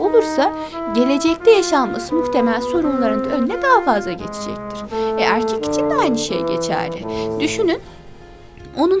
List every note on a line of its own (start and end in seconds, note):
0.00 0.70 D#4
0.71 1.39 E4
1.39 2.08 F4
2.08 2.78 B3
2.82 3.48 C4
3.48 4.18 F4
4.18 4.88 G#3
4.90 5.58 A3
5.58 6.27 D3
6.27 6.97 E3
6.99 7.69 A2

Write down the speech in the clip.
olursa gelecekte yaşanması muhtemel sorunların önüne daha fazla geçecektir. E erkek için de aynı şey geçerli. Düşünün onun